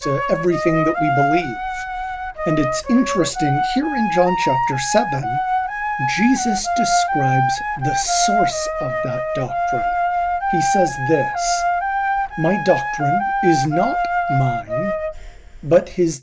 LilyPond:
\new Staff \with { instrumentName = "flute" } { \time 4/4 \tempo 4 = 127 cis''4 dis''4 f''4 fis''4~ | fis''4 dis''4 cis''4 fis''4 | gis''4 ais''4 gis''4 fis''4 | gis''4. fis''8 f''4 g''4 |
gis''8 g''8 f''4 dis''2 | f''2 g''4 gis''4 | f''4 g''4 gis''4. f''8 | g''4 f''2 dis''4 | }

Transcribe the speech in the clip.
to everything that we believe. And it's interesting here in John chapter 7, Jesus describes the source of that doctrine. He says this My doctrine is not mine, but his